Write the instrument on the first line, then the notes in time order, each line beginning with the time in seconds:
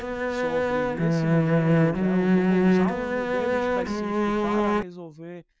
cello
0.00 B3
0.98 E3
1.94 F#3
2.89 B3
3.86 G#3